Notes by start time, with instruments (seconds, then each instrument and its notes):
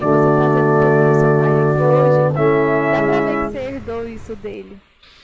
0.00 tuba D3, trombone A3, horn F#4, trumpet D5
1.75 trombone B3
2.34 tuba A3, trombone C#4, horn E4, trumpet E5
2.95 tuba G#3